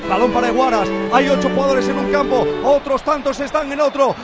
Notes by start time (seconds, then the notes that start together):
0.00 G#3 E4 B4 E5
0.30 D5
0.56 A3 A4 C#5
0.82 G3
1.08 F#3 D4 D5
1.65 G3 G4 B4
2.19 D3 A4
2.50 F#4